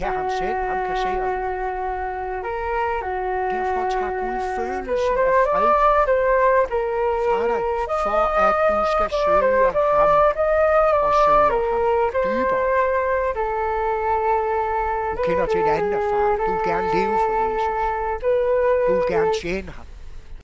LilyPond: \new Staff \with { instrumentName = "flute" } { \time 4/4 \tempo 4 = 99 fis'1 | ais'4 fis'2. | b'8 c''8 d''4 c''4 ais'4~ | ais'4 dis''2 d''8 c''8 |
d''4 dis''4 d''4 ais'4 | c''2 a'2~ | a'4 b'8 a'8 gis'4 a'4~ | a'2 b'4. a'8 | }